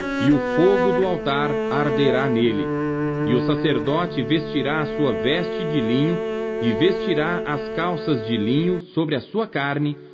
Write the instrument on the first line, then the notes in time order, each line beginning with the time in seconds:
cello
0.00 C#4
0.31 B3
1.03 A3
2.44 D3
3.86 A3